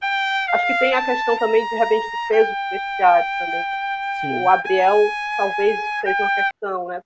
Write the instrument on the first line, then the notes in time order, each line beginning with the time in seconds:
trumpet
0.01 G5
0.48 F5
0.92 A5
1.38 A#5
2.32 G5
4.64 G#5
6.05 G5